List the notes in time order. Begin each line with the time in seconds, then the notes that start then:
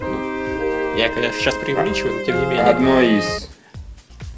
0.00 C4 D#4 G4 C5
0.58 A#3
1.11 G#3 C5
1.72 G3
2.26 F3 G#4 F5
2.83 D#5